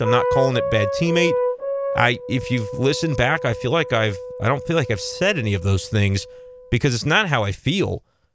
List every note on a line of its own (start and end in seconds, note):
0.02 0.51 B4
0.51 1.04 C#5
1.05 1.58 B4
1.59 2.10 C#5
2.10 6.83 B4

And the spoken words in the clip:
I'm not calling it bad teammate. I if you've listened back, I feel like I've I don't feel like I've said any of those things because it's not how I feel.